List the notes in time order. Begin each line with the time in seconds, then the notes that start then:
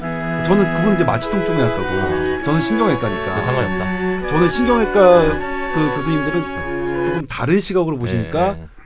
0.00 E3 B3 G#4 E5
1.19 E4 G#4 B4
1.79 D#4 F#4 F#5
2.10 G#5
2.40 C#4 E4 C#5
2.69 B3
3.02 A3 F#4 A5
3.31 G#3
3.60 F#3
4.20 B3 D5 G#5
4.50 C#4 C#5
4.79 D4 B4 F#5
5.10 G#5
5.38 C#4 C#5 A5
5.70 B3
5.99 C#4 G#5
6.59 C#3 F4
6.93 B4